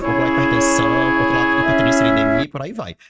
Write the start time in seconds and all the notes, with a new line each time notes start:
0.00 C#3 E4 G#4 C#5
1.62 C#4 E5